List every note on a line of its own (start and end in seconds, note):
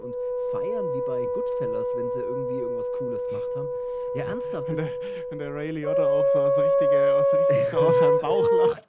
0.00 5.81 B4
5.82 7.73 C#5
7.73 8.21 B4
8.25 8.73 A#4